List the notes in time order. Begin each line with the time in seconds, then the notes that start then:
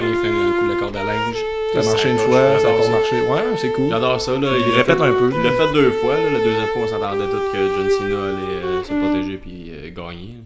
0.00 F4
0.95 A#4
1.33 A4
4.44 C#5
4.87 F#4
5.31 B4
5.76 A4
7.09 G4
8.61 F#4
8.88 D4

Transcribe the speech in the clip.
rien, il fait un coup de la corde à linge. Ça a marché une coche, fois, ça a pas ça. marché. Ouais, ouais, c'est cool. J'adore ça. Là. Il l'a répète fait- un peu, Il l'a fait deux fois. Là. La deuxième fois, on s'attendait tous que John Cena allait euh, se protéger puis euh, gagner.